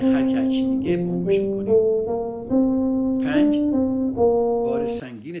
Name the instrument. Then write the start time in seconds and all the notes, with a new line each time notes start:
tuba
0.00 C4
0.85 F3
1.25 G3
1.66 A3
2.07 A#3
2.50 C4
3.31 D4
3.72 C4
4.16 A#3